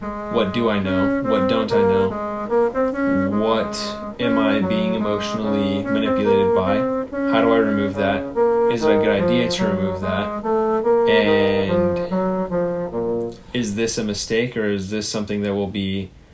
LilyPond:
\new Staff \with { instrumentName = "bassoon" } { \time 4/4 \tempo 4 = 144 gis2 cis'4 c'4 | ais4 gis4 ais8 c'8 cis'4 | gis2 cis'4 fis4 | gis4 cis4 cis'8 c'8 ais4 |
c'4 cis'2 cis4 | ais4 dis4 f4 fis4 | gis4 a4 ais4 dis4 | f4 fis4 f4 ais,4 | }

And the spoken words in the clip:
What do I know? What don't I know? What am I being emotionally manipulated by? How do I remove that? Is it a good idea to remove that? And is this a mistake or is this something that will be